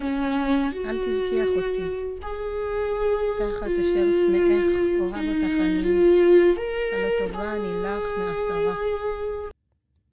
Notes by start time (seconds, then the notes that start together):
0.00 C#4
0.72 F#4
2.22 G#4
3.65 F4
5.15 D#4
5.83 F4
6.56 A#4
7.34 G#4